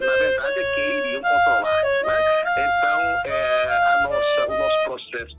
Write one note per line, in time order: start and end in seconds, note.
0.00 0.41 C5
0.42 1.22 C#5
1.22 1.63 F5
1.63 1.83 D#5
1.83 2.03 C#5
2.03 2.44 D#5
2.44 3.25 F5
3.28 3.67 D#5
3.67 4.08 F5
4.09 4.48 D5
4.48 4.88 D#5